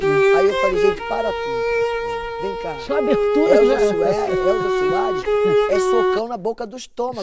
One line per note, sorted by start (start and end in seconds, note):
0.01 0.48 G4
0.50 0.73 C5
0.73 0.97 G#4
0.98 2.88 A#4
2.88 4.27 G#4
4.27 5.23 F#4
5.25 5.72 G#4
5.72 6.19 F#4